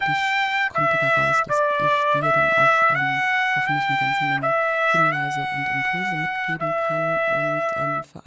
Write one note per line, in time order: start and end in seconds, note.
0.00 0.72 G5
0.74 1.47 E5
1.48 2.22 D5
2.22 2.95 E5
2.95 3.66 F#5
3.66 4.39 G5
4.42 5.12 E5
5.12 6.58 F#5
6.59 8.05 E5